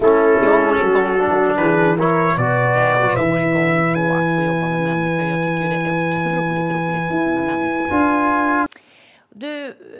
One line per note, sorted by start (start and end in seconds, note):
0.00 0.39 A3
0.00 1.18 C#4
0.00 0.77 E4
0.00 1.57 A4
0.40 0.80 G#3
0.79 1.58 F#3
0.79 1.58 F#4
1.18 1.97 D4
1.57 2.37 E3
1.57 1.98 G#4
1.57 1.96 B4
1.98 2.39 E4
1.98 2.35 A#4
1.98 2.37 C#5
2.35 3.15 B2
2.35 3.18 F#4
2.35 8.66 B4
2.35 3.15 D5
3.15 7.09 E3
3.15 7.89 E4
3.15 3.94 E5
3.94 8.66 G#5
7.09 7.88 E4
7.89 8.66 D4
7.89 8.66 F4